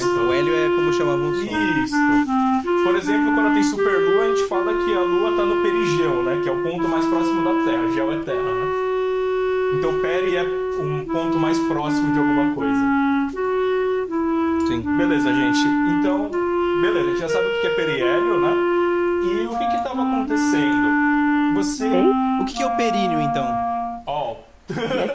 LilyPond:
\new Staff \with { instrumentName = "clarinet" } { \time 4/4 \tempo 4 = 80 f'2 dis'8 d'8 c'8 f'8 | d'4 g'4 f'2~ | f'4 e'2 fis'4~ | fis'2~ fis'8. e'4 d'16~ |
d'8. cis'4 fis'4 e'4 d'16~ | d'4.~ d'16 f'4~ f'16 ais'4 | f'2 ais8 c'8 d'4~ | d'4 c'4 ais2 | }